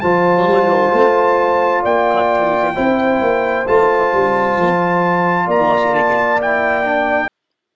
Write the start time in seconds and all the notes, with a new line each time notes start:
0.00 F3 F4 C5 A5
0.47 G3
0.93 A3
1.82 A#3 D5 G5
2.74 C4 E4 C5
3.21 A#3
3.67 A3 F4 A5
4.12 G3
4.57 F3
5.46 A#3 D5 A#5
5.94 A5
6.41 E4 G5
6.84 D4